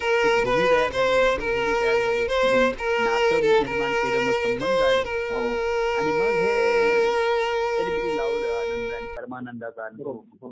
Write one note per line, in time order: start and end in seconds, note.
0.00 0.45 A#4
0.45 0.90 B4
0.92 1.38 C5
1.39 2.28 A#4
2.28 2.73 C5
2.78 3.41 A#4
3.41 3.64 A4
3.66 4.57 A#4
4.60 5.04 C5
5.04 9.16 A#4